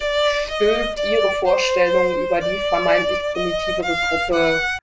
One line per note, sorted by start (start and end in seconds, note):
0.00 0.47 D5
0.47 0.95 D#5
0.96 1.44 D5
1.45 2.40 C5
2.40 3.34 D5
3.34 3.82 D#5
3.82 4.30 F5
4.32 4.79 F#5